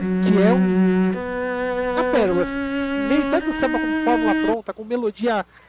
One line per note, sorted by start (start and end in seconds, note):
0.00 1.13 F#3
1.13 2.26 B3
2.27 3.40 C#4
3.40 4.53 D#4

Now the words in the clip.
que é um, uma pérola, assim. Meio tanto samba com fórmula pronta, com melodia